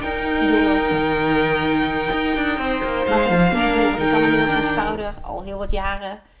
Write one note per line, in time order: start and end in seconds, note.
0.00 3.52 D#4
0.00 0.91 D#4
0.00 2.60 A#4
0.00 3.05 G5
0.91 2.08 D#3
2.12 2.36 D#4
2.36 2.58 D4
2.58 2.81 C4
2.58 3.54 C5
2.83 3.06 A#3
3.06 3.30 G#3
3.06 3.99 F5
3.30 3.51 F3
3.51 3.97 A#3
3.51 3.96 D4
3.57 4.97 A#4
3.96 4.92 D#3
3.96 4.43 D#4
3.96 4.92 G5
4.46 4.93 D4